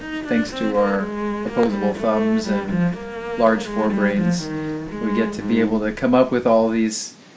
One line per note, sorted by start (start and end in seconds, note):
0.00 0.24 D#4
0.24 0.48 D4
0.51 0.75 C4
0.75 0.99 A#3
0.99 1.47 G#3
1.47 1.70 A#3
1.70 1.94 G3
1.98 2.44 A3
2.44 2.69 G3
2.71 2.93 F3
2.93 3.65 A#3
3.65 3.89 G#3
3.92 4.16 G3
4.17 4.38 F3
4.38 4.86 D#3
4.90 5.37 G#3
5.37 5.86 G#2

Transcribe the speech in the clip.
thanks to our opposable thumbs and large forebrains. We get to be able to come up with all these